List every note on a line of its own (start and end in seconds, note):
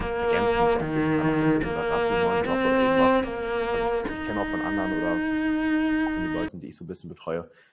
0.00 0.80 A#3
0.80 1.61 D#3
1.63 2.44 A#3
2.45 3.23 C4
3.23 4.04 A#3
4.08 6.48 D#4